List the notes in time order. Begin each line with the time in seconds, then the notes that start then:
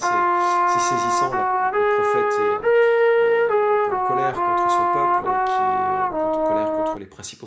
0.02 F4
1.31 F#4
1.72 G#4
2.62 A#4
3.49 G#4
3.90 F#4
4.35 F4
5.25 F#4
6.11 D#4